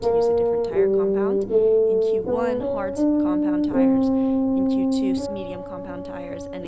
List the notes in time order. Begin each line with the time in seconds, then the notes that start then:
0.02 A#3
0.73 G3
1.49 A3
2.26 B3
2.60 C#4
2.96 D4
3.73 C4
5.16 C#4